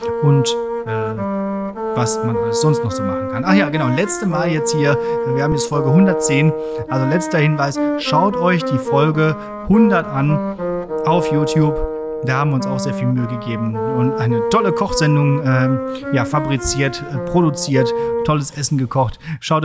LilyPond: \new Staff \with { instrumentName = "bassoon" } { \time 4/4 \tempo 4 = 105 ais4. a8 g4 a4 | ais4 c'4 d'8 dis'8 f'8 f8 | ais2 dis2 | dis'4. d'8 c'8 b8 c'8 ais8 |
gis4 ais8 gis8 g8 f8 dis4~ | dis2 g4 gis4 | a4 ais4 b4 c'4 | cis'8 dis'8 f'4 f4 ais4 | }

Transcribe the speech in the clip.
und äh, was man alles sonst noch so machen kann. Ach ja, genau, letzte Mal jetzt hier, wir haben jetzt Folge 110, also letzter Hinweis, schaut euch die Folge 100 an auf YouTube. Da haben wir uns auch sehr viel Mühe gegeben und eine tolle Kochsendung ähm, ja, fabriziert, äh, produziert, tolles Essen gekocht. Schaut